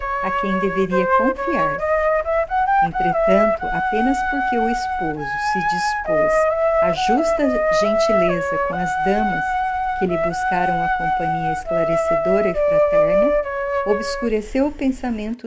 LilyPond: \new Staff \with { instrumentName = "flute" } { \time 4/4 \tempo 4 = 134 cis''2 c''4 cis''4 | dis''4 e''8 fis''8 g''8 fis''8 e''4 | fis''2.~ fis''8 gis''8~ | gis''4. dis''4 e''4 fis''8 |
e''8 dis''4 e''4 cis''4 fis''8~ | fis''2~ fis''8 e''8 fis''4~ | fis''2 e''2 | d''2 cis''2 | }